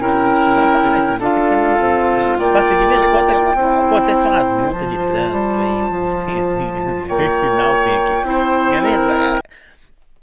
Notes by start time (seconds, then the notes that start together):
0.00 C#4 E4 A#4 G5
1.19 D4 F4 A4 F5
1.79 C4
2.37 A#3 D5 G5
3.54 C4 E4 C5
4.71 F3 F4 A5
5.31 G3
5.89 F3
7.07 A#3 C#5 G5
8.23 C4 E4
8.29 C5
8.83 A#4